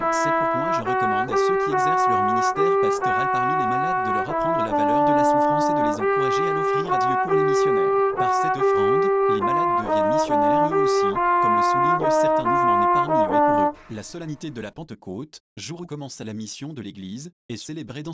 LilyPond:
\new Staff \with { instrumentName = "trombone" } { \time 4/4 \tempo 4 = 140 e'2 fis'4 g'4 | fis'2 g'4 fis'4~ | fis'2 e'4 d'4~ | d'2 g'2 |
fis'4 g'2 fis'4 | g'2 f'4 dis'4 | d'4 g'4 f'2 | dis'4 f'4. dis'8 d'4 | }